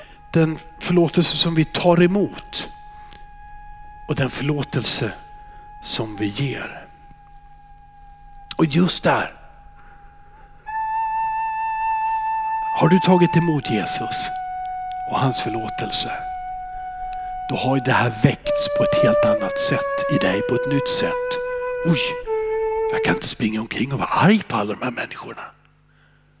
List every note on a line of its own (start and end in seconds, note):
0.00 10.65 G#5
10.65 13.55 A5
13.55 18.39 F#5
18.44 19.38 D5
19.38 20.30 C#5
20.30 22.23 B4
22.25 23.22 A4